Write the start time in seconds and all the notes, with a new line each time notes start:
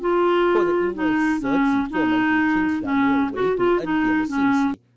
0.00 F4
0.94 D#4
1.40 C#4
1.90 D#4
2.82 C#4
3.33 F#4
3.56 F4
3.82 D#4
4.27 C#4